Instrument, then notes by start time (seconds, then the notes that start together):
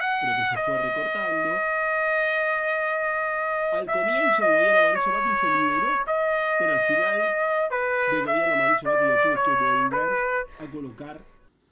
trumpet
0.00 F#5
0.55 D#5
3.87 E5
4.40 D#5
4.95 C#5
6.07 D#5
7.70 B4
8.26 E5
8.84 D5
9.35 C#5
9.91 B4